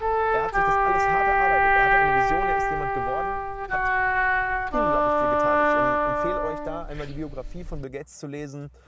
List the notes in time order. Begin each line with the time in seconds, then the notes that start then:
0.00 A4
0.52 G4
3.68 F#4
4.70 D4